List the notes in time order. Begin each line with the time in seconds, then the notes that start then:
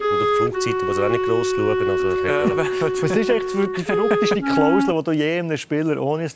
0.00 G#4
0.50 F#4
3.85 G#4
4.38 C#4